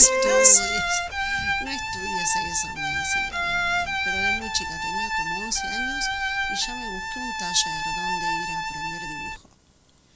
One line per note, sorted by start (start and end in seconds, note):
0.02 0.54 C5
0.54 1.09 F5
1.11 1.65 G5
1.65 2.75 A5
2.75 3.30 G5
3.32 3.85 F5
3.85 4.40 G5
4.41 5.51 A5
5.54 6.60 G5
6.60 9.36 A5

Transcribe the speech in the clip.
estudies, no estudies eso, me decían. Y bueno, pero de muy chica, tenía como 11 años y ya me busqué un taller donde ir a aprender dibujo.